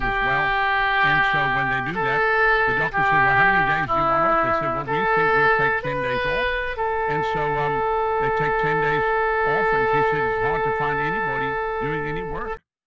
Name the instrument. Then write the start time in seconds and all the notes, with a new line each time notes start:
oboe
0.00 G4
1.94 A4
2.92 G4
3.87 E4
4.86 A4
5.82 B4
6.76 A4